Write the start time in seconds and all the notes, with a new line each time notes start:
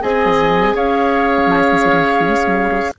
0.00 C4 G#4 D#5 G#5
0.75 C#4 C#5 F5